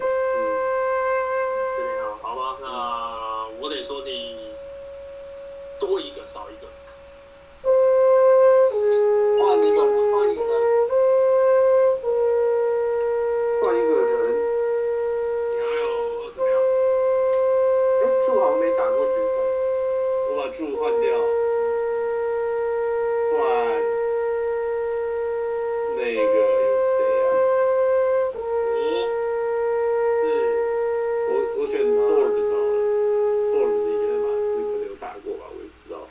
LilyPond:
\new Staff \with { instrumentName = "horn" } { \time 4/4 \tempo 4 = 55 c''2 cis''2~ | cis''2. c''4 | gis'4. ais'8 c''4 ais'4~ | ais'2. c''4~ |
c''2. ais'4~ | ais'1 | c''2 ais'2~ | ais'4 gis'2. | }